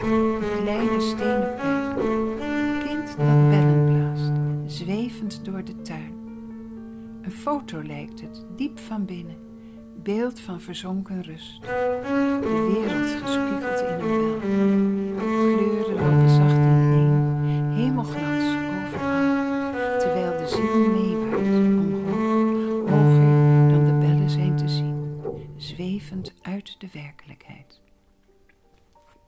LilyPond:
\new Staff \with { instrumentName = "double bass" } { \time 4/4 \tempo 4 = 76 a8 gis8 a8 b8 cis'8 a8 d'4 | d2 a2~ | a1~ | a2~ a8. b8 cis'8 a16~ |
a16 d'8 cis'8 b8 a8 g4 a8.~ | a16 d2~ d8. d'4 | cis'4 b4 a4 g4 | a4 d2. | }